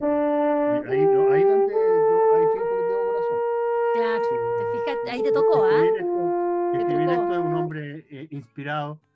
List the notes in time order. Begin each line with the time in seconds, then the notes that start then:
0.00 D4
0.88 G4
1.71 A4
2.57 A#4
5.16 A4
5.98 F4